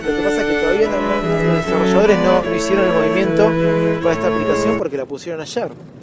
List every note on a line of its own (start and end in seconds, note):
0.00 0.85 D4
0.00 0.82 A4
0.00 0.80 F#5
0.06 1.64 D4
0.81 1.23 B4
0.81 2.01 E5
0.87 1.22 G#3
1.22 1.62 E3
1.22 1.63 G#4
1.64 2.03 F#3
1.64 2.04 C#4
1.64 2.04 A4
2.03 2.43 G#3
2.03 2.42 B3
2.03 2.43 B4
2.03 2.42 D5
2.42 3.60 A3
2.42 3.23 A3
2.42 4.79 E4
2.42 3.22 C#5
3.23 4.03 E3
3.23 4.01 B4
3.60 4.00 G#3
4.01 4.79 A2
4.01 4.43 A3
4.01 4.79 C#5
4.43 4.79 G#3